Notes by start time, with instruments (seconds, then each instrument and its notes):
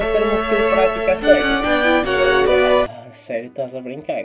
0.00 cello A3, viola A4, violin C#5 E5
1.21 cello D4, violin D5 F#5
1.41 cello C#4
1.61 cello B3, viola D4, violin G5
1.84 viola E4
2.04 cello A#3, viola F#4, violin C#5 F#5
2.45 cello B3, violin B4 D5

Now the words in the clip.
a ter uma skill prática a sério. E eu, ah, sério, estás a brincar?